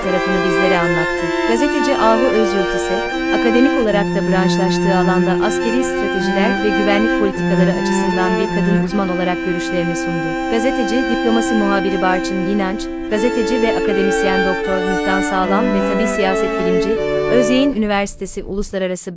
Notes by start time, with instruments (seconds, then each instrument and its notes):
0.00 cello E4, viola G4, violin C5 G5
0.79 viola F4, cello F4, violin A5
1.17 cello E4
1.56 cello D4, violin D5
1.95 cello C4
2.32 cello A#3, violin G5
3.09 cello C4, viola E4, violin C5
3.84 viola F4, violin A5
3.90 cello F3
5.41 cello C4, violin G5
5.60 violin A5
5.79 violin G5
6.19 cello G3
6.55 cello C4, viola E4
7.32 cello F3, viola F4, violin A5
7.73 cello G3
8.10 cello A3
8.48 cello F3
8.87 cello C4, viola E4, violin G5
13.10 cello C#4, violin A4 A5
13.87 violin G5
14.63 viola D4, cello D4, violin F#5
15.42 cello G3, violin B4 E5
15.79 viola C#4
16.00 viola B3
16.17 cello A3, viola C#4, violin A4
16.94 cello D3, viola F#4, violin D5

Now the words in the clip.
tarafını bizlere anlattı. Gazeteci Ahu Özyurt ise, akademik olarak da branşlaştığı alanda askeri stratejiler ve güvenlik politikaları açısından bir kadın uzman olarak görüşlerini sundu. Gazeteci, diplomasi muhabiri Barçın Yinanç, gazeteci ve akademisyen Doktor Müftan Sağlam ve tabi siyaset bilimci, Özyeğin Üniversitesi Uluslararası